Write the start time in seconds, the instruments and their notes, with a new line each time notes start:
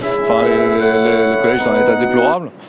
0.00 tuba C#4, trombone E4, horn G#4, trumpet E5
0.40 tuba B3
0.77 tuba A3, horn C#5, trumpet F#5
1.56 tuba B3, trombone D#4, horn B4
1.98 horn F#4